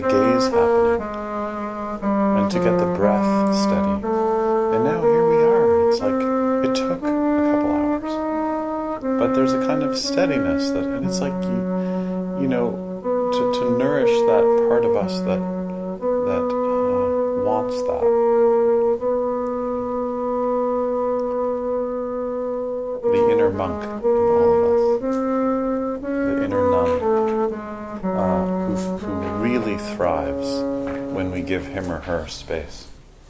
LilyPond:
\new Staff \with { instrumentName = "bassoon" } { \time 4/4 \tempo 4 = 60 c'8 ais8 gis4 g8 f8 g4 | a4 ais4 c'4 d'4 | dis'4 c'4 cis'4 fis4~ | fis4 b4 ais4 fis4 |
b2 ais4 b4~ | b2. ais8 gis8 | ais4 c'4 cis'8 b8 a8 gis8 | fis4 gis4 cis2 | }